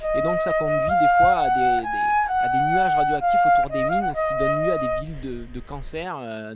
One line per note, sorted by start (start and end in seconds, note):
0.00 0.89 D#5
0.89 1.34 F5
1.34 1.80 F#5
1.83 2.27 G#5
2.27 3.19 F#5
3.20 3.66 F5
3.69 3.89 D#5
3.89 4.00 F5
4.00 4.12 F#5
4.13 5.05 D#5